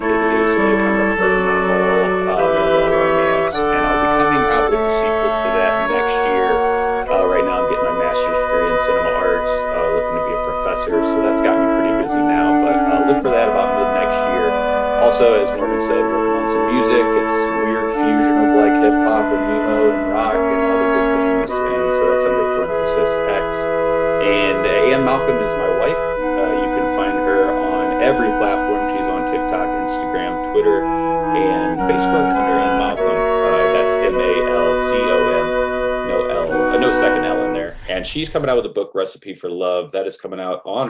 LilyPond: <<
  \new Staff \with { instrumentName = "flute" } { \time 4/4 \tempo 4 = 51 cis''4 d''4 e''4 fis''4 | e''4 fis''4 dis''2~ | dis''4~ dis''16 e''4 fis''4 e''8.~ | e''16 d''4 cis''2 fis''8.~ |
fis''16 e''2 dis''4 e''8.~ | e''2~ e''16 fis''4.~ fis''16~ | fis''2 gis''4 fis''4 | e''4 dis''2 b'4 | }
  \new Staff \with { instrumentName = "oboe" } { \time 4/4 a'2 b'8 cis''8 d''4 | cis''2 b'2~ | b'4~ b'16 a'2 b'8.~ | b'4~ b'16 a'2~ a'8.~ |
a'16 b'4 cis''4 b'4.~ b'16~ | b'1~ | b'2. ais'8 b'8 | cis''4 b'2 fis'4 | }
  \new Staff \with { instrumentName = "clarinet" } { \time 4/4 e'4 fis'4 g'4 a'4~ | a'4 fis'2.~ | fis'4~ fis'16 e'4 d'8 cis'8 b8.~ | b4~ b16 e'2 d'8.~ |
d'4~ d'16 cis'4 fis'4 gis'8.~ | gis'2~ gis'16 dis'4.~ dis'16~ | dis'2 e'8 dis'8 cis'4 | fis'2. dis'4 | }
  \new Staff \with { instrumentName = "bassoon" } { \time 4/4 a8 g8 fis4 e4 d4 | a4 ais4 b2~ | b4~ b16 cis'4 d'4 gis8.~ | gis4~ gis16 a2 d'8.~ |
d'16 gis4 ais4 b4 e8.~ | e2~ e16 b4.~ b16~ | b2 e4 fis8 gis8 | ais4 b2 b,4 | }
>>